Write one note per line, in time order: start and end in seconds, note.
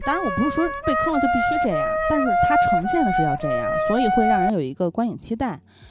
0.02 0.82 C#5
0.82 1.10 D#5
1.12 1.68 F5
1.69 2.25 D#5
2.25 2.81 F5
2.82 3.38 F#5
3.39 3.94 D#5
3.94 4.50 F#5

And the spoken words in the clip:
当然，我不是说被坑了就必须这样，但是它呈现的是要这样，所以会让人有一个观影期待。